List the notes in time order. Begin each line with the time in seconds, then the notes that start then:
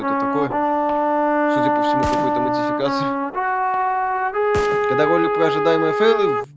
0.00 C#4
0.52 D4
2.83 C#4
3.34 F#4
4.33 G#4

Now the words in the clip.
это такое. Судя по всему, какой-то модификация. Когда ролик про ожидаемые фейлы в